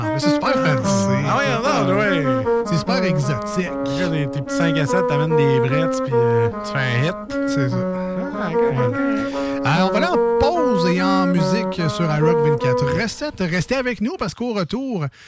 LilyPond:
\new Staff \with { instrumentName = "bassoon" } { \time 4/4 \tempo 4 = 148 dis'8 d'8 c'4 g4 gis4 | cis4 cis'8 c'8 ais8 gis8 fis4 | gis4 cis2 cis'4 | b4 ais4 c'4 ais4 |
gis2 cis'4 fis4~ | fis8 gis8 ais8 b8 cis'4 cis4 | fis4 ais4 b4 cis'4 | fis4 gis4 ais4 b4 | }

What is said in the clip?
En plus, c'est super fancy. Ah C'est- non, ouais. C'est super exotique. Regarde, tes, tes petits 5 à 7, t'amènes des brettes, puis euh, tu fais un hit. C'est ça. Ah, Voilà. Alors, on va aller en pause et en musique sur iRock 24 recettes. Restez avec nous parce qu'au retour,